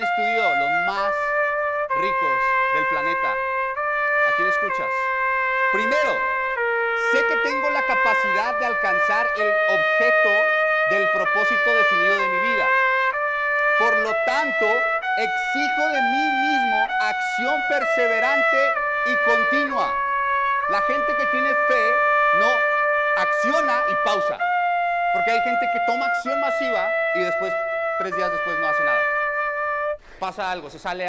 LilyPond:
\new Staff \with { instrumentName = "trumpet" } { \time 4/4 \tempo 4 = 64 f''4 d''4 c''2 | d''4 c''2 ais'4 | c''4 d''4 dis''2 | d''4 c''4 d''4 e''4 |
fis''4 g''4 fis''4 e''4 | d''4 cis''4 d''2~ | d''2 f''2 | e''2 d''2 | }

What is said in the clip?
estudió? Los más ricos del planeta. ¿A quién escuchas? Primero, sé que tengo la capacidad de alcanzar el objeto del propósito definido de mi vida. Por lo tanto, exijo de mí mismo acción perseverante y continua. La gente que tiene fe no acciona y pausa. Porque hay gente que toma acción masiva y después, tres días después, no hace nada. Pasa algo, se sale